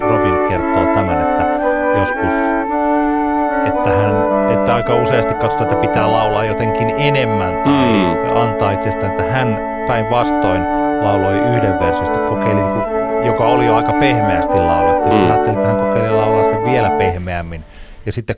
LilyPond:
<<
  \new Staff \with { instrumentName = "flute" } { \time 4/4 \tempo 4 = 112 d''4 e''4 fis''4 g''4~ | g''4 fis''2. | e''2 fis''2 | e''1~ |
e''2. fis''4~ | fis''2. e''4~ | e''4 fis''2 g''4 | fis''4 e''2 fis''4 | }
  \new Staff \with { instrumentName = "flute" } { \time 4/4 a'2. b'4 | a'2. b'4~ | b'4 a'2.~ | a'1~ |
a'1~ | a'2 b'2 | a'2. b'4 | fis'4 b'4 a'2 | }
  \new Staff \with { instrumentName = "horn" } { \time 4/4 fis'4 e'4 d'2 | e'4 d'2.~ | d'4 cis'4 d'2 | cis'1~ |
cis'2. d'4~ | d'1 | cis'4 d'2.~ | d'2 cis'4 a4 | }
  \new Staff \with { instrumentName = "bassoon" } { \time 4/4 d'4 cis'4 c'4 b4 | cis'4 d'4. cis'8 b8 a8 | g4 a4 d8 e8 fis8 d8 | a1~ |
a2. d'4 | d4 d'8 cis'8 b8 a8 g4 | a4 d4 d'8 cis'8 b4 | a4 g4 a4 d4 | }
>>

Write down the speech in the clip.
Robin kertoo tämän, että joskus, että, hän, että aika useasti katsotaan, että pitää laulaa jotenkin enemmän tai mm. antaa itsestään, että hän päinvastoin lauloi yhden versiosta, kokeili, niin kuin, joka oli jo aika pehmeästi laulettu. Sitten mm. ajattelin, että hän kokeili laulaa sen vielä pehmeämmin ja sitten